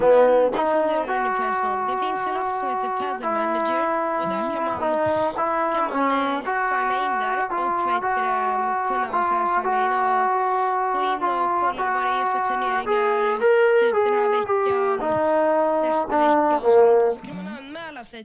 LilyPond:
\new Staff \with { instrumentName = "trombone" } { \time 4/4 \tempo 4 = 112 b4 dis'4 fis'2~ | fis'2 e'2~ | e'4 dis'4 e'4 cis'4 | fis'2 f'4 fis'4~ |
fis'4 f'4 fis'2~ | fis'4 f'4 fis'2 | gis'4 ais'4 gis'4 g'4 | dis'2 d'4 ais4 | }